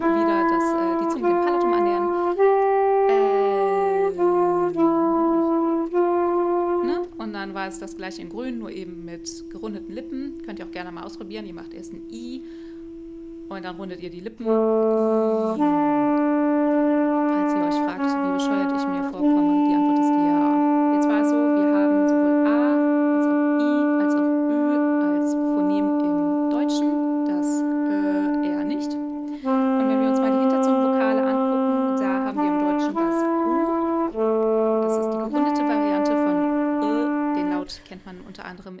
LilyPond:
\new Staff \with { instrumentName = "saxophone" } { \time 4/4 \tempo 4 = 51 e'4 f'4 g'4. f'8 | e'4 f'4 e'2~ | e'1~ | e'16 a4 d'2 cis'8.~ |
cis'16 d'2.~ d'8.~ | d'1~ | d'4 c'2~ c'8 d'8 | e'4 a4 d'2 | }